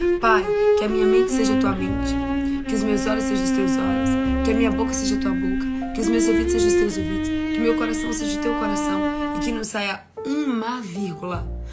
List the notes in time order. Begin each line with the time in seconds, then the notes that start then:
0.00 F4
0.21 F#4
0.42 G#4
0.89 F#4
1.28 C4
1.78 C#4
2.64 C4
6.02 E4
6.45 F4
6.90 D#4
8.19 D4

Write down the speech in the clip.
Pai, que a minha mente seja tua mente, que os meus olhos sejam os teus olhos, que a minha boca seja a tua boca, que os meus ouvidos sejam os teus ouvidos, que meu coração seja o teu coração e que não saia uma vírgula,